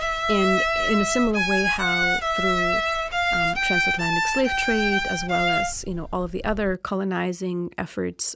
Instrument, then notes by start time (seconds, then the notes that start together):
violin
0.00 E5
1.34 G#5
1.78 F#5
2.21 E5
3.11 F5
3.55 G5
3.98 A5
4.44 G5
5.28 F5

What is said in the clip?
and in a similar way, how through um, transatlantic slave trade, as well as you know all of the other colonizing efforts